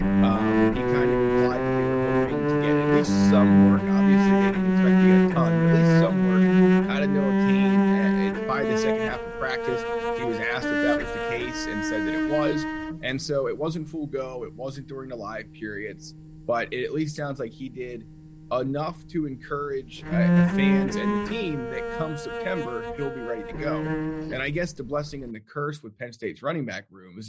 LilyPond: \new Staff \with { instrumentName = "cello" } { \time 4/4 \tempo 4 = 79 g,8 a,8 b,4 c4 d4 | g,4 g4 fis4 e4 | fis4 g2 a4 | ais2 d'8 ais8 dis'4~ |
dis'4 dis2.~ | dis1~ | dis2~ dis8 f8 g8 gis8 | ais2. dis4 | }